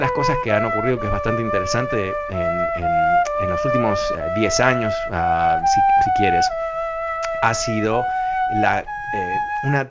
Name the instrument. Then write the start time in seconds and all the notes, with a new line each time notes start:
flute
0.00 B4
0.46 E5
0.95 D5
2.33 E5
2.80 F5
3.24 D5
4.18 E5
5.14 F#5
5.61 G5
6.05 F#5
6.48 E5
7.88 F#5
8.86 G#5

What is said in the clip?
las cosas que han ocurrido que es bastante interesante en, los últimos 10 eh, años, ah, si, quieres, ha sido la, eh, una